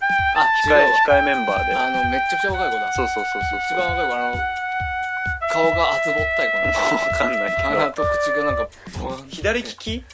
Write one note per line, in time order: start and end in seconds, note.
0.00 0.35 G5
0.35 1.07 A5
1.08 2.53 G5
2.53 5.40 F#5
5.40 7.93 E5
7.97 8.69 D5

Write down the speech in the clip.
あ違うわ控え控えメンバーで。あのめっちゃくちゃ若い子だ。そうそうそうそう一そう。番若い子あの顔が厚ぼったい子なの。分かんないけ鼻どと口がなんかボワン左利き？